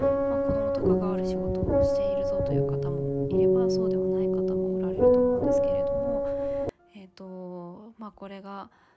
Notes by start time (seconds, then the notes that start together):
0.00 C#4
0.83 F#3
1.68 C#4
2.48 C#3
3.31 F#3
4.99 B3
5.42 C#4